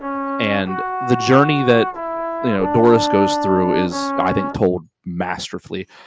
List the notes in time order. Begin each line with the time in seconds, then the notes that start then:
0.00 C#4
0.66 F#4
1.94 E4
2.61 D4
3.90 C#4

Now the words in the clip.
and the journey that you know Doris goes through is I think told masterfully.